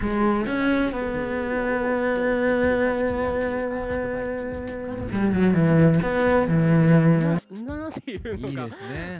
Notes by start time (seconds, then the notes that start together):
0.01 G#3
0.46 C#4
0.92 B3
5.11 G3
5.32 F#3
5.54 E3
6.02 B3
6.47 E3